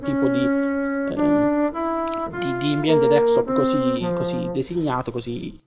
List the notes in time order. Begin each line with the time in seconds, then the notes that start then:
0.00 C#4
1.15 D4
1.72 E4
2.32 F4
2.86 A#3
3.45 C4
4.00 F3